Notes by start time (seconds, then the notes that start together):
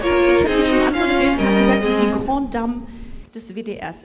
0.00 A#3 F4 A#4 C#5
0.46 C4 D#4 G#4 D#5
0.70 F#4
0.90 C#4 F4 F5
1.37 G3 A#4 D#5
1.81 G#3 C4 G#4